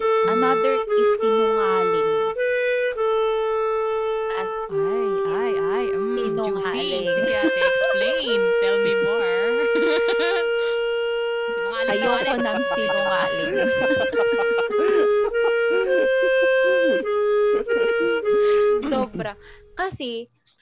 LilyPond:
\new Staff \with { instrumentName = "clarinet" } { \time 4/4 \tempo 4 = 102 a'4. gis'8 a'2 | b'4 a'2. | g'1 | c''2 ais'2~ |
ais'1 | c''4 cis''2 c''4 | ais'4 gis'4 ais'4 c''4~ | c''4 gis'4 ais'4 gis'4 | }